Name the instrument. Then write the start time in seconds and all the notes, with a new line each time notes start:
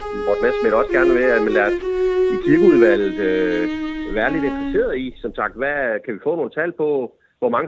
viola
0.00 G#4
0.89 F4
1.21 G#4
1.48 F#4
1.64 F4
1.81 F#4
2.42 F4
2.99 D#4
4.22 C#4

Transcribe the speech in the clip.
Morten Messerschmidt også gerne vil, at man lader os i kirkeudvalget øh, være lidt interesseret i, som sagt, hvad kan vi få nogle tal på, hvor mange